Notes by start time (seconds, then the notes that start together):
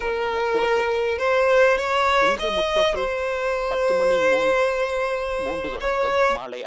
0.00 A#4
1.18 C5
1.77 C#5
2.39 D#5
2.95 C5
5.80 C#5